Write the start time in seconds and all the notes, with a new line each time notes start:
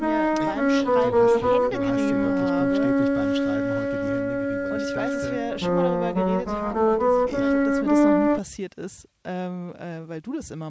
0.00 D#4
0.55 C#4
0.84 B3
1.11 A#3
1.41 B3
1.72 C#4
5.60 F3
6.14 F#3
6.45 G#3
6.73 A3
6.98 B3
7.31 C#4
7.84 D4